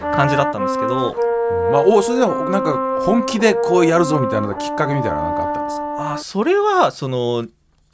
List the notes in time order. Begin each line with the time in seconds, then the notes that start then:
0.01 D4
0.56 C4
1.13 A#3
2.25 C4
3.41 A#3
3.93 C4
4.54 D4